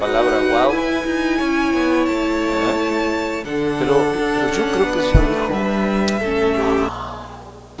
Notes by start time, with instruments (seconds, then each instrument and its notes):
0.00 cello D#4, viola F#4, violin B4 F#5
0.68 cello E4, viola E4, violin G#5
1.06 cello D#4
1.38 cello C#4, violin C#5
1.73 cello B3
2.05 cello A3, violin A5
3.44 cello D3, viola D4, violin A4 F#5
4.17 cello D4
4.49 cello C#4
4.82 cello B3, violin B4
5.14 cello A3
5.51 cello G3, violin E5
6.19 cello A3, viola C#4, violin A4
6.55 violin G4